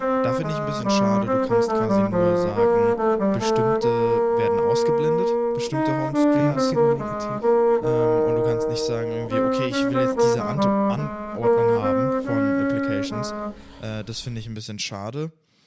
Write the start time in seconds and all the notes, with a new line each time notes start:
0.00 C4
0.42 G#3
0.83 G3
1.26 C4
1.49 A#3
1.67 A3
1.87 G3
2.11 F3
2.55 A#3
2.96 A3
3.18 G3
3.39 A3
3.80 A#3
5.71 D#4
6.12 D4
6.54 C4
6.74 A#3
6.99 G#3
7.41 A#3
7.80 D#3
9.29 C4
9.70 C#4
9.93 C4
10.15 A#3
10.38 G#3
10.56 G3
10.96 G#3
11.41 A#3
11.80 C4
12.23 C#4
13.09 G#3